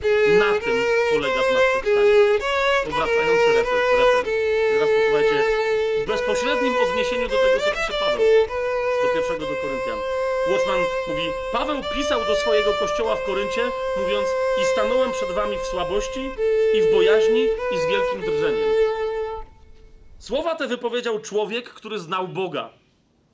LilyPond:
\new Staff \with { instrumentName = "violin" } { \time 4/4 \tempo 4 = 99 gis'4 ais'4 c''4 gis'4 | cis''8. b'16 ais'4 b'4 a'4~ | a'2 b'2 | c''8 d''16 e''16 d''8 a'8 b'4. c''8~ |
c''2.~ c''8 d''8~ | d''4. c''2~ c''8~ | c''2. a'4~ | a'4 b'4 a'2 | }